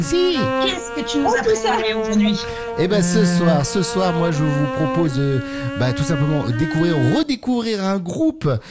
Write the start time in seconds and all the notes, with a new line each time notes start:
0.02 C#4
0.34 C4
0.72 A#3
1.46 A3
2.17 A#3
2.88 F3
3.61 A#3
4.33 C4
5.07 C#4
6.51 D#4